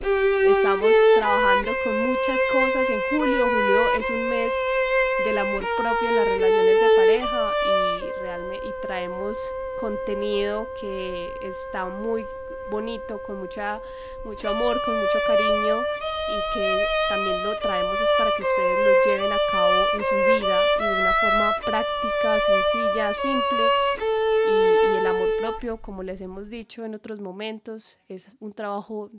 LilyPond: \new Staff \with { instrumentName = "violin" } { \time 4/4 \tempo 4 = 75 g'4 a'8 b'8 c''2 | b'4 c''2 ais'4 | a'4 d''4 c''2~ | c''1~ |
c''2 d''2 | dis''2 d''4 c''4 | d''4 c''8 d''8 e''4 d''4~ | d''4 cis''4 a'2 | }